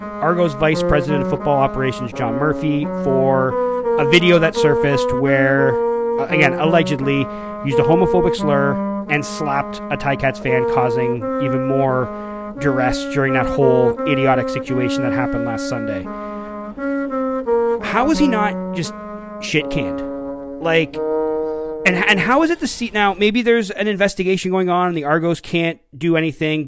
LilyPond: \new Staff \with { instrumentName = "bassoon" } { \time 4/4 \tempo 4 = 86 gis4 f8 fis8 gis4 cis4 | fis4 b8 ais8 gis8 ais8 b8 cis'8 | ais4 f8 fis8 gis4 ais4 | g4 gis2 ais4 |
c'4 gis4 cis'4 c'8 ais8 | c'4 cis'2 gis4 | cis'8 c'8 ais8 gis8 fis4 gis4 | cis2 dis2 | }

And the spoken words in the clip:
Argos Vice President of Football Operations John Murphy for a video that surfaced where, uh, again, allegedly used a homophobic slur and slapped a Ticats fan, causing even more duress during that whole idiotic situation that happened last Sunday. How was he not just shit canned? Like, and and how is it the seat now? Maybe there's an investigation going on, and the Argos can't do anything.